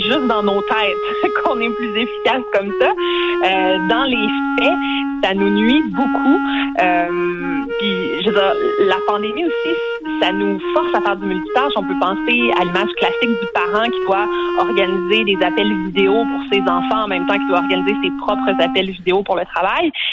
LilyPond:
\new Staff \with { instrumentName = "clarinet" } { \time 4/4 \tempo 4 = 102 gis'1~ | gis'8 fis'8 f'4 dis'4 cis'4~ | cis'4 dis'4 cis'4. dis'8 | f'8 cis'8 ais'4 gis'2 |
ais'4 dis'4 f'4 dis'8 gis'8 | cis'8 dis'8 f'4 ais'4 gis'8 fis'8 | f'2 dis'4 cis'4 | c'4 cis'2 c'4 | }